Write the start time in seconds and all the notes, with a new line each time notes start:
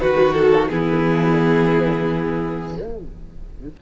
0.00 D#3 F#4 B4
0.33 A4
0.69 E3 B3 E4 G#4